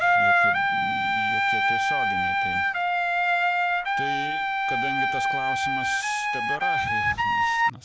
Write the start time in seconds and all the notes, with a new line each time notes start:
0.00 F5
0.54 G5
2.74 F5
3.84 G5
6.02 G#5
6.60 G5
6.86 G#5
7.17 A#5